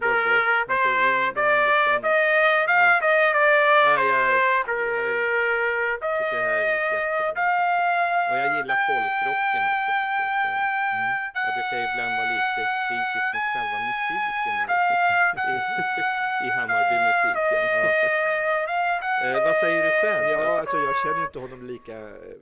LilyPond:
\new Staff \with { instrumentName = "trumpet" } { \time 4/4 \tempo 4 = 90 ais'4 c''4 d''4 dis''4 | f''8 dis''8 d''4 c''4 ais'4~ | ais'4 dis''2 f''4~ | f''4 g''2.~ |
g''4 fis''2. | gis''2 f''4 fis''4~ | fis''4 f''4 dis''2 | f''8 fis''8 dis''2 cis''4 | }